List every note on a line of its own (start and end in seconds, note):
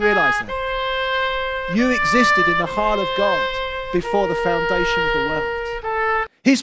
0.00 0.43 G#4
0.47 1.77 C5
1.77 2.65 D5
2.65 3.99 C5
4.03 5.82 A#4
5.82 6.27 A4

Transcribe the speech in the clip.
realize that? You existed in the heart of God before the foundation of the world. His